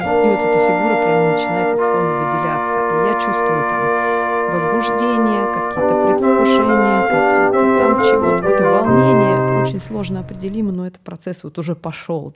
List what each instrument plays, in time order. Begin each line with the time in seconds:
0.00 tuba A#3, trombone D4, horn A#4, trumpet F5
1.78 trombone F4, trumpet D5
5.75 tuba B3, trombone D4, horn G4
6.19 tuba C4, trombone C4, trumpet E5
6.66 tuba A3, horn A4, trumpet F5
7.07 tuba B3, trombone D4, horn G4
7.52 tuba C4, trombone C4, trumpet E5
7.75 tuba B3
7.96 tuba A3, horn C5, trumpet F5
8.19 tuba F3, horn A4, trumpet E5
8.42 tuba G3, trombone G4, horn B4, trumpet D5
8.63 trombone F4
8.84 tuba C3, trombone D#4, horn G4, trumpet C5